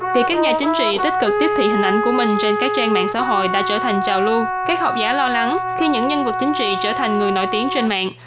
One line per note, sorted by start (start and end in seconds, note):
0.00 0.32 F#4
0.32 0.62 D#4
0.62 0.93 E4
0.97 1.25 F#4
1.25 3.15 G#4
3.17 7.91 F#4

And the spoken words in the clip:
Việc các nhà chính trị tích cực tiếp thị hình ảnh của mình trên các trang mạng xã hội đã trở thành trào lưu. Các học giả lo lắng khi những nhân vật chính trị trở thành người nổi tiếng trên mạng